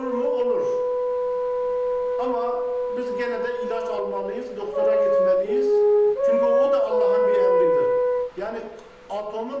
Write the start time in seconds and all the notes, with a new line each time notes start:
0.00 B4
4.72 C#5
5.45 G#4
6.16 C#5
6.88 B4